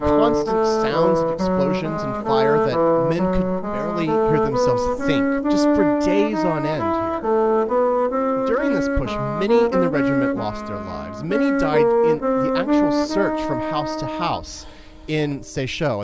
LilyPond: \new Staff \with { instrumentName = "bassoon" } { \time 4/4 \tempo 4 = 133 d4 a4 e4 fis4 | gis4 a4 e4 fis4 | gis4 a4 b4 cis'4 | d'2 dis'4 e'4 |
a4 b4 c'4 cis'4 | gis4 ais8 c'8 cis'4 gis4~ | gis4 cis'4 ais4 c'4 | d'4 dis'2. | }